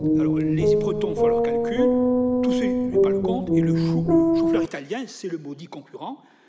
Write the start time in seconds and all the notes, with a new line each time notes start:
0.00 D#3
0.60 G#3
1.17 A#3
1.75 B3
2.93 G3
3.21 F#3
3.47 E3
4.08 E4